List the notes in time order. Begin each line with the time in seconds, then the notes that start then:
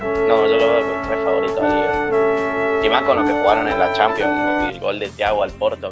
0.00 A3 C#4 A4 E5
1.58 D4 F#5
2.07 A3 C#4 E5
3.13 D4 F#5
3.66 C#4 E4 G5
4.07 A5
4.19 D4 F#5
4.44 B4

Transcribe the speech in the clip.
No, yo lo veo re favorito al Liverpool. Y más con lo que jugaron en la Champions, el gol de Thiago al Porto,